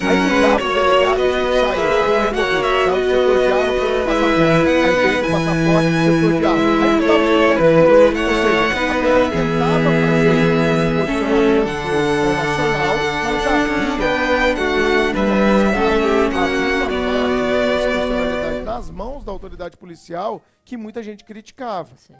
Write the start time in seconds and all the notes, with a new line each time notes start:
0.00 F#3 C#4 A#4 F#5
0.28 G#3 B4
0.57 A#3 F#4 C#5
1.16 B3 B4 D#5
1.73 A#3 G#4 E5
2.06 G#3
2.31 A#3 F#4 C#5 F#5
2.62 E5
2.88 B3 B4 D#5
3.78 A3
4.06 G#3 E4 E5
4.36 E3
4.65 B3 F#5
4.96 D#4
5.21 E4 G#5
5.28 E3
6.42 G#3 E5
6.99 A3 A4 C#5
7.55 E3 B4
7.88 G#3
8.12 A3 C#5 F#5
8.73 B3 D#4 B4
9.04 E5
9.30 E3 B3 G#4
11.05 A3 C#4 A4
11.65 D3 D4 F#5
13.38 D4
13.67 C#4
13.98 B3 B4 G5
14.55 A3 F#4 F#5
15.13 G3 B4 E5
15.73 A3 C#4 A4
16.02 G4
16.30 A#3 F#4 F#5
16.89 B3 D5